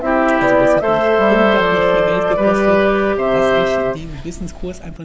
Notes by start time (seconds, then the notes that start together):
0.00 C4 E4 G4 E5
0.39 B3 D5
0.79 A3 A4 C5 E5
1.17 G3
1.57 F3 D5
2.36 G3 G4 B4
3.16 C3 C5 E5